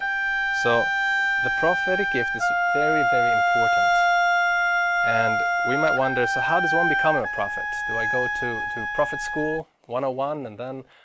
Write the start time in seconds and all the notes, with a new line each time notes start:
0.00 G5
2.39 F5
6.00 G5
7.22 G#5